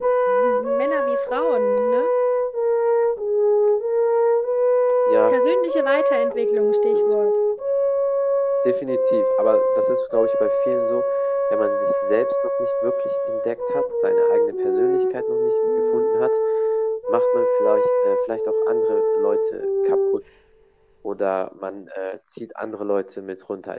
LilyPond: \new Staff \with { instrumentName = "horn" } { \time 4/4 \tempo 4 = 95 b'4 cis''4 b'2 | ais'4 gis'4 ais'4 b'4~ | b'4 cis''4 gis'2 | cis''2 c''2 |
cis''1~ | cis''4. b'8 ais'4 fis'4 | a'2. b'4~ | b'4 a'2 g'4 | }